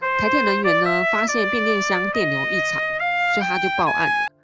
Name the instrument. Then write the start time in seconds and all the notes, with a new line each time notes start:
trumpet
0.01 C5
0.64 D5
0.85 E5
1.28 D5
2.13 D#5
2.99 F5
3.41 G5
3.86 G#5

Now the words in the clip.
台电人员呢发现变电箱电流异常，所以他就报案了。